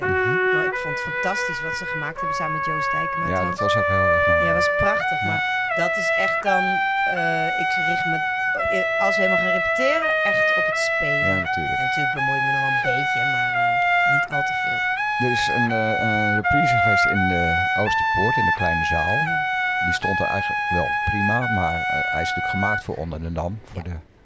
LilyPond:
\new Staff \with { instrumentName = "trumpet" } { \time 4/4 \tempo 4 = 84 fis'4 b'2 cis''4~ | cis''4 d''2 fis''4 | e''4 g''4 fis''2 | e''2 dis''4 e''4 |
fis''4 gis''4 fis''4 f''4 | fis''4 gis''4 fis''4 f''4 | fis''4 a''4 gis''4 fis''4 | gis''2 fis''2 | }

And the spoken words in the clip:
En Mhm. ik, wel- ik vond het fantastisch wat ze gemaakt hebben samen met Joost Dijkema. ja, dat was ook heel erg mooi. Ja, was prachtig. Ja. Maar dat is echt dan, eh, ik richt me, als we helemaal gaan repeteren, echt op het spelen. Ja, natuurlijk. En natuurlijk bemoei ik me nog wel een beetje, maar eh, niet al te veel. Er is een, eh, een reprise geweest in de Oosterpoort, in de kleine zaal. Ja. Die stond er eigenlijk wel prima, maar eh, hij is natuurlijk gemaakt voor Onder de Dam, voor de